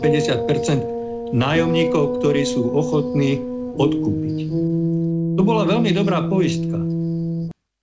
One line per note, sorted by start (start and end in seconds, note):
0.00 1.50 A#3
1.53 3.74 B3
3.74 4.49 D#3
4.49 7.49 E3